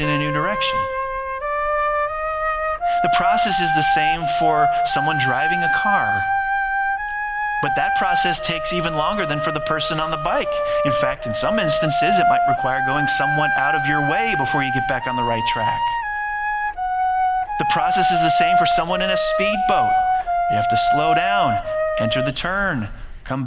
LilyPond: \new Staff \with { instrumentName = "flute" } { \time 4/4 \tempo 4 = 86 c''2 d''4 dis''4 | f''4 g''4 f''4 g''4~ | g''2 gis''4 g''4 | dis''2. d''4 |
dis''4 f''4 g''2~ | g''4. ais''4. gis''4 | fis''4 gis''8 fis''8 f''4 dis''4 | fis''4 f''2 dis''4 | }